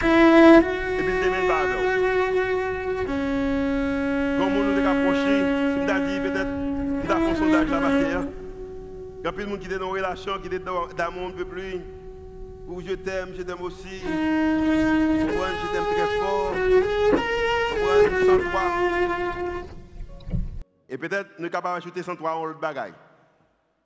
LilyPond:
\new Staff \with { instrumentName = "cello" } { \time 4/4 \tempo 4 = 98 e'4 fis'2.~ | fis'4 cis'2.~ | cis'2.~ cis'8 e'8 | dis'8 cis'4 fis'2~ fis'8~ |
fis'1~ | fis'2. dis'4~ | dis'4 gis'2 fis'8 gis'8 | ais'4 gis'8 fis'8 f'2 | }